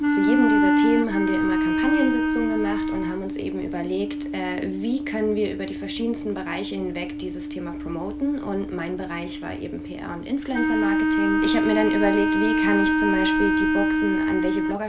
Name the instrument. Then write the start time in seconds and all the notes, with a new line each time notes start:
clarinet
0.00 D4
1.08 D#4
3.17 D4
10.53 D#4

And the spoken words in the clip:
Zu jedem dieser Themen haben wir immer Kampagnensitzungen gemacht und haben uns eben überlegt, äh, wie können wir über die verschiedensten Bereiche hinweg dieses Thema promoten. Und mein Bereich war eben PR und Influencer Marketing. Ich habe mir dann überlegt, wie kann ich zum Beispiel die Boxen, an welche Blogger